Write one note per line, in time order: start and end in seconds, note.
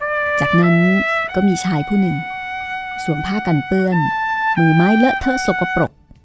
0.00 0.63 D5
0.63 1.28 E5
1.28 3.89 F#5
3.90 4.56 A5
4.56 5.21 G5
5.21 5.87 F#5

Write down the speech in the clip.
จากนั้นก็มีชายผู้หนึ่งสวมผ้ากันเปื้อนมือไม้เลอะเทอะสกปรก